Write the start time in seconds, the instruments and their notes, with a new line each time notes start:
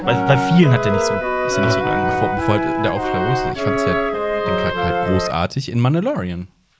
0.00 bassoon F#3, clarinet C#4, oboe A#4, flute F#5
0.58 bassoon G#3, clarinet G#4, oboe B4, flute E5
0.89 bassoon A#3
1.18 bassoon B3, clarinet F#4, flute D#5
1.49 bassoon C#4, flute E5
1.80 bassoon D#4, flute F#5
2.35 clarinet E4, bassoon E4, flute G#5
2.93 bassoon D#4, clarinet F#4, oboe C5, flute F#5
3.54 bassoon C#4, clarinet G#4, oboe C#5, flute E5
4.12 bassoon G#3, oboe C5, flute D#5
4.43 bassoon F#3
4.72 bassoon F3, clarinet A4, flute F5
5.04 flute D#5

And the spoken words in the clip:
Bei, bei vielen hat der nicht so gut, ist der nicht so gut angekommen. bevor, bevor halt der Aufschrei los ist, ich fand ja den Charakter halt großartig in Mandalorian.